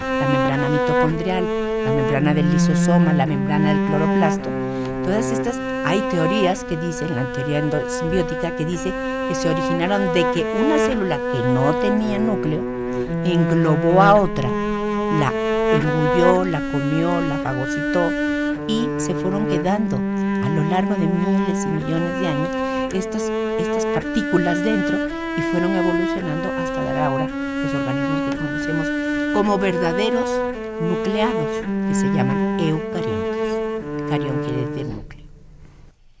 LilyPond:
\new Staff \with { instrumentName = "cello" } { \time 4/4 \tempo 4 = 55 c'8 b8 a4 f4 g4 | c4 c'4 b2 | c'4 b8 a8 b4 b,4 | e4 gis4 a8 b8 cis'4 |
d'4 d4 g2 | c'4 a4 d'4 e'4 | c'4 cis'4 d'4 b4 | a4 g4 a4 d4 | }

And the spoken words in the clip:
la membrana mitocondrial, la membrana del lisosoma, la membrana del cloroplasto, todas estas, hay teorías que dicen, la teoría endosimbiótica, que dice que se originaron de que una célula que no tenía núcleo englobó a otra, la engulló, la comió, la fagocitó y se fueron quedando. A lo largo de miles y millones de años estas estas partículas dentro y fueron evolucionando hasta dar ahora los organismos que conocemos como verdaderos nucleados, que se llaman eucariontes. Carión quiere decir núcleo.